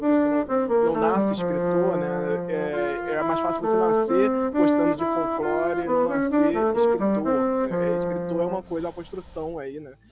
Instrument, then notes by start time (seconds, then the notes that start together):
bassoon
0.00 D4
0.48 C4
0.68 A#3
0.93 A3
1.14 G3
1.37 F3
2.71 F4
3.18 E4
3.62 A3
4.06 C4
4.52 D4
4.97 E4
5.41 F4
5.85 B3
6.08 C#4
6.30 D4
6.53 A3
6.74 A#3
6.99 G3
7.24 C4
7.70 F3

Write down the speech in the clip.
que você não, não nasce escritor, né? É, é mais fácil você nascer gostando de folclore e não nascer escritor. É, é escritor é uma coisa, é uma construção aí, né?